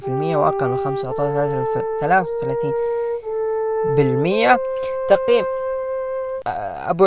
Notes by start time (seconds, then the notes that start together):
0.01 G4
1.08 A4
2.18 A#4
3.22 A4
4.29 C5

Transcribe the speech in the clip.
في المية وأقل من خمسة أعطوا ثلاثة وثلاثين بالمية. تقييم أبو